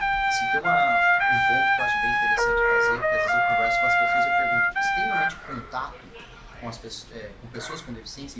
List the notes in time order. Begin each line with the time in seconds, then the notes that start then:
0.00 G5
0.64 F5
1.20 G5
1.78 G#5
2.37 A#4
3.01 D#5
3.27 F5
4.74 G5